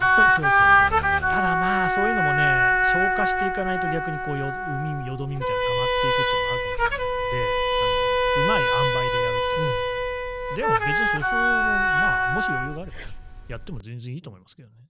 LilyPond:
\new Staff \with { instrumentName = "oboe" } { \time 4/4 \tempo 4 = 150 fis'4 g'4~ g'16 a'16 g'8 fis'4~ | fis'1~ | fis'1~ | fis'4. b'2~ b'8~ |
b'4 ais'16 cis''16 b'2~ b'8~ | b'1~ | b'2~ b'8 a'8 gis'4 | fis'1 | }